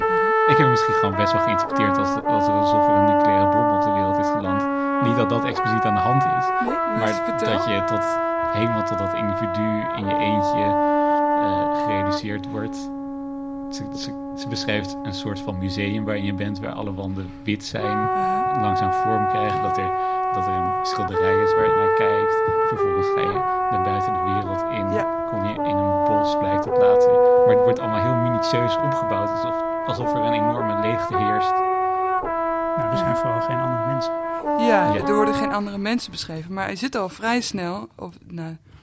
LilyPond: \new Staff \with { instrumentName = "trombone" } { \time 4/4 \tempo 4 = 54 a'4 e'8 cis'8 d'2 | cis'4 fis'4 e'2~ | e'4 d'2 cis'4~ | cis'1 |
fis'2. a'4~ | a'8 g'8 fis'4 e'4 d'4 | b4 e'2 d'8 e'8 | fis'4 e'2 d'8 cis'8 | }